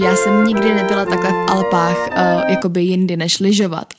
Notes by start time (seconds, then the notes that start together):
0.00 A3 F4 C5 F5
0.51 G3 E4 A#4 G5
1.03 F3 F4 A4 A5
1.56 A#3 D5 A#5
2.09 C4 D#4 D#5 A5
2.36 G5